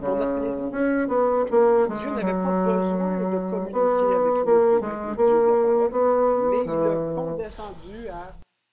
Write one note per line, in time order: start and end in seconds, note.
0.00 0.71 C#3
0.71 1.07 C#4
1.07 1.44 B3
1.51 1.88 A#3
1.88 2.21 G#3
2.21 3.69 F#3
3.72 4.45 B3
4.45 4.80 A#3
4.80 5.16 G#3
5.16 5.90 A#3
5.91 6.65 B3
6.65 7.39 E3